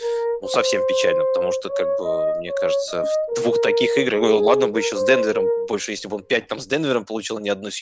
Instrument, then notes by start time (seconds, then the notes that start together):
horn
0.00 A#4
0.42 C5
1.66 C#5
2.02 D#5
2.46 C#5
2.87 D#5
3.28 A#4
4.11 G#4
4.73 A#4
4.93 C5
5.32 A#4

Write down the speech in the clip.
ну, совсем печально, потому что, как бы, мне кажется, в двух таких играх, ладно бы еще с Денвером, больше, если бы он пять там с Денвером получил, ни одну с